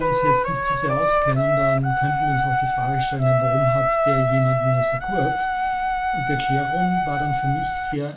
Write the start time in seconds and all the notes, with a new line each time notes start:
0.00 B4
0.44 C#5
0.88 D5
1.35 E5
1.82 F#5
3.18 E5
5.00 F#5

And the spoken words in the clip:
uns jetzt nicht so sehr auskennen, dann könnten wir uns auch die Frage stellen, warum hat der jemanden nur so kurz? Und die Erklärung war dann für mich sehr